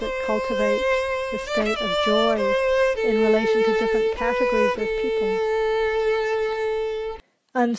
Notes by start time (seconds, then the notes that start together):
0.00 C5
1.46 D5
1.65 E5
1.75 D5
2.37 C5
2.95 A4
4.16 B4
4.77 A4